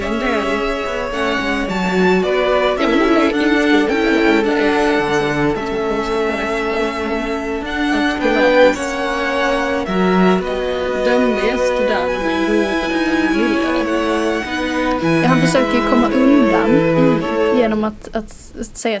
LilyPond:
<<
  \new Staff \with { instrumentName = "violin" } { \time 4/4 \tempo 4 = 108 e''2 fis''4 a''4 | d''4 e''4 fis''4 g''4 | fis''2 e''2~ | e''4.~ e''16 fis''4 g''4 fis''16~ |
fis''4.~ fis''16 e''4 dis''4~ dis''16~ | dis''4.~ dis''16 gis''2~ gis''16~ | gis''4 fis''2 gis''8 fis''8 | e''4 cis''4 b'4 cis''4 | }
  \new Staff \with { instrumentName = "violin" } { \time 4/4 cis''1 | b'4 a'2.~ | a'1~ | a'2~ a'8. b'4 cis''16~ |
cis''4.~ cis''16 ais'4 b'4~ b'16~ | b'1 | cis''2 b'2~ | b'4. a'4 gis'8 a'4 | }
  \new Staff \with { instrumentName = "viola" } { \time 4/4 gis'2 cis'4 fis'4~ | fis'4 e'4 d'4 e'4 | d'2 cis'2~ | cis'4.~ cis'16 d'2 cis'16~ |
cis'4.~ cis'16 fis'2~ fis'16~ | fis'2 e'2~ | e'2 dis'4 e'8 dis'8 | e'1 | }
  \new Staff \with { instrumentName = "cello" } { \time 4/4 cis'4. b8 a8 gis8 fis4 | b4 cis'4 d'4 cis'4 | d'4 d4 a2~ | a4.~ a16 d'4 b4 ais16~ |
ais4.~ ais16 fis4 b4~ b16~ | b2 e'4~ e'16 dis'8. | cis'8 b8 a4 b4 e4 | gis4 a4 e4 a4 | }
>>